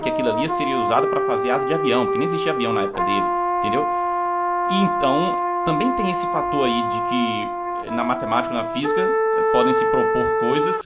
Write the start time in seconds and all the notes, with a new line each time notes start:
0.00 D#4
0.47 F4
0.95 G4
2.96 F4
7.86 E4
8.83 A4